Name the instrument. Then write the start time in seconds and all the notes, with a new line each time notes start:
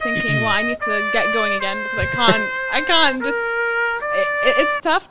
trumpet
0.00 D#5
0.80 D5
1.60 C5
3.20 A#4
4.00 D5